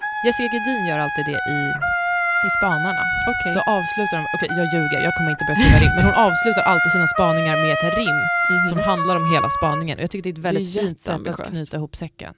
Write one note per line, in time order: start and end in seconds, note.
0.00 1.32 G#5
1.32 1.77 F#5
1.80 2.69 F5
2.69 3.56 F#5
3.56 4.46 G#5
4.47 5.37 F#5
5.38 5.82 G#5
5.82 6.27 F#5
6.27 7.15 F5
7.15 8.04 D#5
8.05 8.72 F5
8.75 8.97 D#5
8.97 9.86 C#5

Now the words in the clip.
Jessica Gedin gör alltid det i, i Spanarna. Okej. Då avslutar de, okej jag ljuger, jag kommer inte börja skriva rim, men hon avslutar alltid sina spaningar med ett rim Mhm. som handlar om hela spaningen. Och jag tycker det är ett väldigt är fint sätt att knyta ihop säcken.